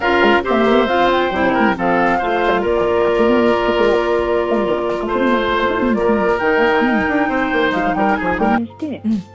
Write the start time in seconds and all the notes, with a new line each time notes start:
0.00 C#4 F4 A#4 F5
0.43 C4 G4 C5 E5
0.64 A#3
0.86 C4 F4 F5
1.10 G5
1.31 C3 E4
1.53 A#4
1.75 F3 C4 A4 F5
2.18 A3 F4 C5
2.61 A#3 A#4 D5
5.05 A3 C5
5.94 A#3 A#4 D5
6.38 D#3 D#4 G5
6.84 D#4
7.08 D4
7.28 C4 C5
7.52 A#3
7.70 G#3 F5
7.94 G3 A#4 G5
8.15 F3 G#4 G#5
8.38 G3 A#4 G5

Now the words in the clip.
美味しさの目安なので、うん。直射日光に当てないところ温度が高すぎないところに置いておけば、うん。あの自分でこう確認してうん。